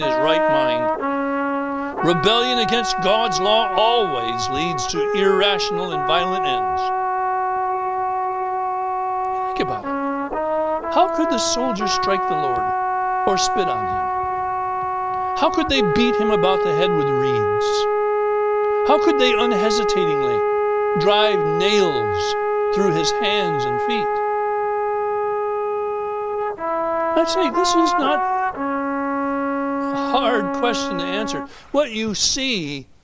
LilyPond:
\new Staff \with { instrumentName = "trombone" } { \time 4/4 \tempo 4 = 61 dis'4 cis'4 fis'2~ | fis'4 gis'4 fis'2~ | fis'2 cis'8 dis'8 e'4 | fis'1 |
gis'1~ | gis'1~ | gis'2. e'4 | f'8 fis'8 cis'2. | }